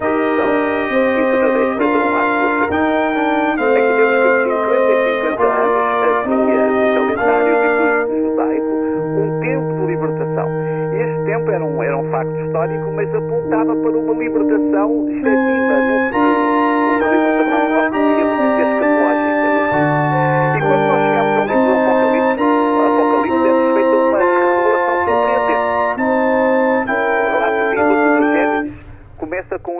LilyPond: <<
  \new Staff \with { instrumentName = "trumpet" } { \time 4/4 \tempo 4 = 67 dis''2 f''4 g''4 | f''4 dis''4 d''4 dis''4 | f''4 g''2.~ | g''1~ |
g''4 gis''4 ais''4 g''4 | ais''4 a''2 g''4 | a''4 ais''2 a''4 | ais''4 a''4 g''4 f''8 g''8 | }
  \new Staff \with { instrumentName = "horn" } { \time 4/4 ais'4 c''4 ais'2 | c''2 ais'4 g'4 | ais'1~ | ais'1~ |
ais'4 c''4 ais'2 | dis''8 d''2 c''8 ais'4 | c''4 ais'4 c''2 | d''4 c''4 ais'8 a'4. | }
  \new Staff \with { instrumentName = "trombone" } { \time 4/4 g'2 f'4 dis'8 d'8 | c'2 f'4 dis'4 | d'4 dis'2.~ | dis'1~ |
dis'2 f'4 dis'8 d'16 dis'16 | g'2 fis'4 d'4 | dis'4 f'4 c'4 f'4~ | f'4 dis'4 e'4 d'4 | }
  \new Staff \with { instrumentName = "tuba" } { \time 4/4 dis'8 d'8 c'4 d'4 dis'4 | a2 ais4 c'4 | ais4 dis'4 dis2~ | dis2. dis'4 |
d'4 c'4 d'4 dis'4 | d'8 c'8 d'4 d4 g4 | c'4 d'4 e'4 f'4 | ais4 c'4 cis'4 d'4 | }
>>